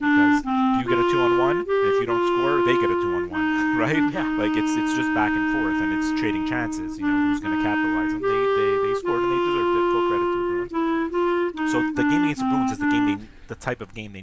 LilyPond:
\new Staff \with { instrumentName = "clarinet" } { \time 4/4 \tempo 4 = 146 d'4 c'4 f'2 | g'4 f'2. | dis'4. d'8 dis'2~ | dis'1~ |
dis'4 d'4 dis'2 | g'2 f'2~ | f'2 e'4 f'4 | dis'4 d'4 c'4 d'4 | }